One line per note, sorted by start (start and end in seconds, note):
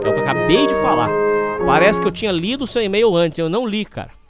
0.00 0.26 G3
0.00 1.59 D#4
0.00 0.29 A#4
0.00 0.54 D#5
0.31 0.54 F3
0.31 0.53 G#4
0.53 0.80 G3
0.53 1.06 A#4
0.53 1.06 C#5
0.81 1.04 D#3
1.04 1.56 G#3
1.04 2.13 G#4
1.04 1.58 C5
1.58 2.12 F3
1.58 2.13 C#4
1.58 2.11 C#5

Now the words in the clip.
É o que eu acabei de falar. Parece que eu tinha lido o seu e-mail antes, eu não li, cara.